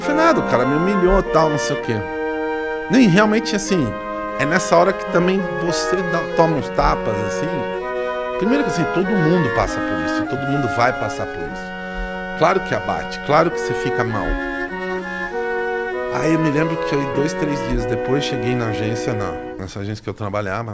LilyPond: <<
  \new Staff \with { instrumentName = "clarinet" } { \time 4/4 \tempo 4 = 98 f''2 d''4 g''4~ | g''2 dis''2~ | dis''8. gis''2 cis''4~ cis''16~ | cis''8. dis''4 f''4 fis''8 ais''8 gis''16~ |
gis''8. f''4. fis''4.~ fis''16~ | fis''2. gis''4 | ais''8 gis''8 fis''4 dis''4 cis''4~ | cis''4 b'2. | }
  \new Staff \with { instrumentName = "flute" } { \time 4/4 a'8 ais'8 c''4 ais'2~ | ais'2 c''2~ | c''8. cis''8 dis''8 cis''8 b'8 ais'4~ ais'16~ | ais'8. b'2 cis''4 dis''16~ |
dis''8. cis''2.~ cis''16~ | cis''1~ | cis''2~ cis''8 b'4. | ais'4 fis'2. | }
  \new Staff \with { instrumentName = "cello" } { \time 4/4 c'4. f'4. dis'4~ | dis'2. gis'4~ | gis'4~ gis'16 fis'8 gis'4 fis'4~ fis'16~ | fis'4.~ fis'16 gis'4 fis'8 f'8 dis'16~ |
dis'8. gis'2 ais'4~ ais'16~ | ais'2 fis'4 f'4 | fis'8 f'8 fis'4. gis'16 a'16 gis'4 | fis'8 e'8 dis'2. | }
  \new Staff \with { instrumentName = "bassoon" } { \time 4/4 f8 g8 a4 ais4 dis4~ | dis2 gis2~ | gis16 fis8 f8 dis8 f4 fis4~ fis16~ | fis8. b4 ais8 gis8 ais4 c'16~ |
c'8. cis'4 cis4 fis4~ fis16~ | fis2 ais4 cis'4 | fis4 ais4 b4 e4 | fis4 b,2. | }
>>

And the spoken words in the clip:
Foi nada, o cara me humilhou tal, não sei o quê. Nem realmente assim, é nessa hora que também você dá- toma uns tapas assim. Primeiro que assim, todo mundo passa por isso, e todo mundo vai passar por isso. Claro que abate, claro que você fica mal. Aí eu me lembro que aí dois, três dias depois cheguei na agência, na, nessa agência que eu trabalhava,